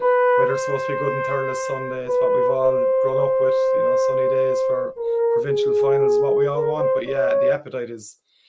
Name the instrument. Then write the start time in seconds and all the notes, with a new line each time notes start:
horn
0.00 B4
0.47 C5
2.05 B4
2.61 C5
4.96 A#4
5.46 G#4
6.53 A#4
6.76 C5
7.05 C#5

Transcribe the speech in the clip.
Weather's supposed to be good on Thurles Sunday. It's what we've all grown up with. You know, sunny days for provincial finals is what we all want. But yeah, the appetite is